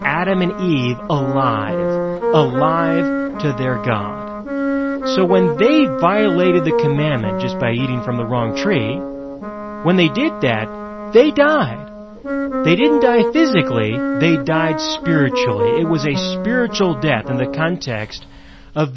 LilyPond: \new Staff \with { instrumentName = "bassoon" } { \time 4/4 \tempo 4 = 108 gis2 cis4 f4 | ais8 c'8 cis'4 gis2 | cis'4 c'8 ais8 c'4 cis'8 c'8 | ais8 gis8 fis4 gis4 cis4~ |
cis4 gis2.~ | gis2 cis'8 c'8 ais4 | c'4 cis'4 dis'4 cis'8 b8 | ais8 gis8 fis4 gis4 cis4 | }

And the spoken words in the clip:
Adam and Eve alive, alive to their God. So when they violated the commandment just by eating from the wrong tree, when they did that, they died. They didn't die physically, they died spiritually. It was a spiritual death in the context of